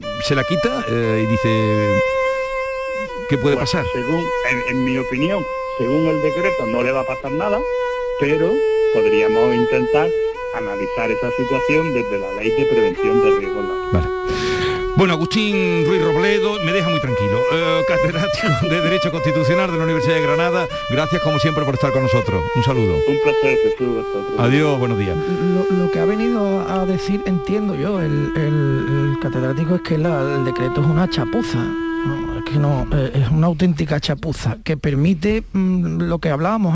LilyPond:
\new Staff \with { instrumentName = "violin" } { \time 4/4 \tempo 4 = 58 d''4 c''2 b'4~ | b'4 c''2 b'4 | a'2 b'2 | a'8 g'8 fis'2 a'4 |
d''8 b'8 c''8 d''16 e''16 d''8 c''8 b'4 | d''4 c''8 ais'8 a'4 g'4~ | g'2. e'4~ | e'4 f'4 e'2 | }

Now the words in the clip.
se la quita eh, y dice, ¿Qué puede Pues, pasar? Según, en, en mi opinión, según el decreto no le va a pasar nada, pero podríamos intentar analizar esa situación desde la ley de prevención de riesgos laborales. Vale. Bueno, Agustín Ruiz Robledo me deja muy tranquilo. Eh, catedrático de Derecho Constitucional de la Universidad de Granada. Gracias como siempre por estar con nosotros. Un saludo. Un placer, Jesús. Hasta otro día. Adiós, buenos días. Lo, lo que ha venido a decir, entiendo yo, el, el- el catedrático es que la- el decreto es una chapuza. No, es que no, eh, es una auténtica chapuza que permite mm, lo que hablábamos